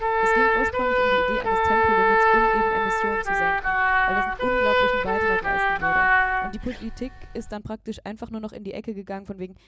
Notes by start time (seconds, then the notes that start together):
0.00 A4
0.72 B4
1.44 A4
3.25 G4
3.63 F#4
4.39 B4
5.06 A4
5.43 G4
5.81 F#4